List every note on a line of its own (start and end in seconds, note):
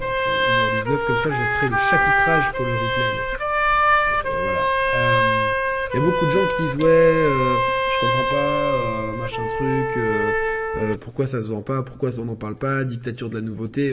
0.00 0.85 C5
0.85 1.27 A#4
1.29 1.71 G#4
1.71 2.53 G4
2.53 3.38 C5
3.39 4.23 D5
4.24 5.90 C5
5.90 6.74 B4
6.78 9.31 C5
9.31 10.96 A4